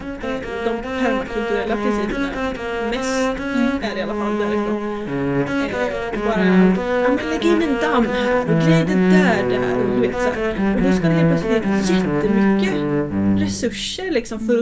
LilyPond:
\new Staff \with { instrumentName = "cello" } { \time 4/4 \tempo 4 = 142 cis'8 c'8 ais4 c'4 ais4 | gis4 cis'8 c'8 ais4 c'4 | cis'4 gis2. | cis4 cis'8 b8 ais8 gis8 fis4 |
b4 ais8 gis8 ais4 b4 | e4 fis4 b,2 | b8 a8 g8 fis8 e4 a8 g8 | fis8 d8 g4 d4 g,4 | }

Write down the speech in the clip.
eh, de permakulturella principerna mest Mm. är det i alla fall därifrån. Eh, och bara, ja men lägg in en damm här och grej det där där och Mm. du vet så här. Och då ska det helt plötsligt in jättemycket resurser liksom för Mm.